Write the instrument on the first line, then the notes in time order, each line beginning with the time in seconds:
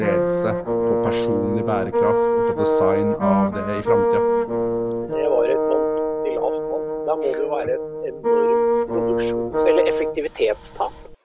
bassoon
0.00 F3
0.64 A#2
1.91 A#3
2.54 D#3
3.19 G3
3.51 G#3
3.84 A#3
4.46 A#2
5.07 D#3
8.22 A#3
8.88 A#2
9.51 D#3